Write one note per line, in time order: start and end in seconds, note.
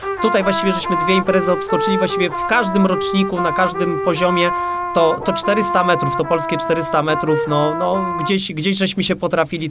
0.02 0.18 G4
0.18 0.38 F4
0.41 0.83 E4
0.84 1.25 F4
1.26 1.68 G4
1.68 2.09 A4
2.09 2.30 G4
2.31 2.52 F4
2.52 2.91 E4
2.91 3.32 G4
3.35 3.73 F4
3.73 4.15 G4
4.16 5.20 F4
5.23 5.43 E4
5.43 6.23 F4
6.23 7.06 E4
7.07 7.26 F4
7.26 7.47 A#4
7.48 7.90 E4
7.93 8.32 F4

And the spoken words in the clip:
tutaj właściwie żeśmy dwie imprezy obskoczyli, właściwie w każdym roczniku, na każdym poziomie to, to 400 metrów, to polskie 400 metrów, no, no gdzieś, gdzieś żeśmy się potrafili